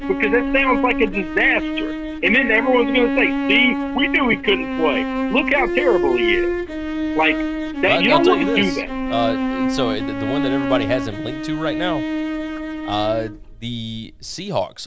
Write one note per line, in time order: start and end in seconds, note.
0.00 1.11 C#4
1.12 2.21 D#4
2.21 4.43 C#4
4.43 5.55 C4
5.55 6.66 F4
6.68 7.74 D#4
7.74 8.85 C#4
8.87 9.97 C4
9.97 11.09 C#4
11.11 13.33 D#4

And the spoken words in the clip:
because that sounds like a disaster. And then everyone's going to say, see, we knew he couldn't play. Look how terrible he is. Like, that, I- you I'll don't tell want to you do this. that. Uh, so uh, the one that everybody has him linked to right now, uh, the Seahawks